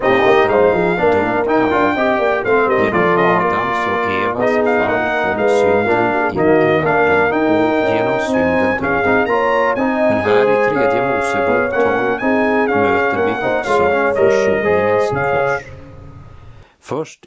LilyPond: <<
  \new Staff \with { instrumentName = "trumpet" } { \time 4/4 \tempo 4 = 123 dis''4 f''2 g''4~ | g''4 f''8 dis''8 d''8 dis''8 d''4~ | d''4 dis''8 f''8 fis''4 f''4~ | f''4 dis''4 f''4 g''4~ |
g''4 gis''4 f''4 ais''4 | gis''2 f''2 | fis''4 gis''4 f''4 fis''4 | f''4 dis''2 f''4 | }
  \new Staff \with { instrumentName = "horn" } { \time 4/4 g'4 c''8 gis'8 ais'2 | dis''8 d''8 c''8 ais'8 a'4 ais'4~ | ais'4 gis'4 ais'4 b'4 | f'8 fis'16 gis'16 fis'4 ais'2~ |
ais'4 c''4 gis'4 cis''4 | dis''4 c''4 cis''2~ | cis''8 ais'8 gis'2 ais'8 c''8 | cis''2 c''4 cis''4 | }
  \new Staff \with { instrumentName = "trombone" } { \time 4/4 dis'2 d'4 dis'8 f'8 | g'4 c'4 f'2~ | f'4 dis'2. | d'4 ais4 d'4 dis'4~ |
dis'2 cis'8 dis'8 f'4 | dis'4 gis'2. | cis'4 dis'4 cis'4. dis'8 | f'8 cis'8 ais'4 gis'2 | }
  \new Staff \with { instrumentName = "tuba" } { \time 4/4 c'8 ais8 gis8 f8 ais4 dis'8 d'8 | c'8 ais8 a8 g8 f4 ais4~ | ais4 b4 ais4 gis4 | ais4 dis4 ais4 dis'4 |
cis'4 c'4 cis'8 c'8 ais4 | c'4 gis4 cis'4. b8 | ais4 c'4 cis'4 ais4 | gis4 g4 gis4 cis4 | }
>>